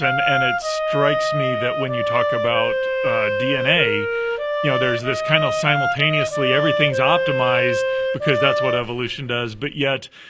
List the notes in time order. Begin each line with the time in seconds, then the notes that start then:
0.00 F5
0.61 D#5
1.87 D5
2.50 C5
3.76 A#4
4.38 D5
5.02 D#5
5.64 F5
5.98 D#5
6.30 D5
6.91 C5
8.19 D5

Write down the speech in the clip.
And and it strikes me that when you talk about uh, DNA, you know, there's this kind of simultaneously everything's optimized because that's what evolution does, but yet